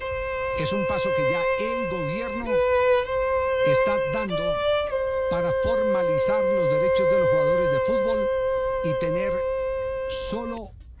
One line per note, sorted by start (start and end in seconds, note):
0.00 2.43 C5
2.46 3.05 B4
3.05 4.28 C5
4.29 4.90 D5
4.90 10.56 C5